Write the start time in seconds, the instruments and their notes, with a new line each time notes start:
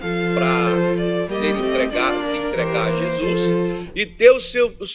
0.00 cello F3, viola F4, violin A4 F5
0.64 violin C5
0.97 violin D5
1.27 cello G3, viola A#3, violin G4 D#5
1.58 cello A3, viola C4
1.90 cello A#3, viola D4, violin F4 D5
2.24 violin A#4
2.55 cello E3, viola G4, violin C5
2.87 viola A#3
3.20 cello F3, viola F4, violin A4